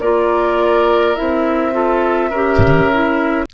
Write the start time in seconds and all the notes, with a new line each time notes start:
0.00 A#3 F4 A#4 D5
1.15 C4 E4 E5
1.72 F4 A4
2.30 C#4 G4 A#4
2.93 E4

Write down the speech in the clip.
Jadi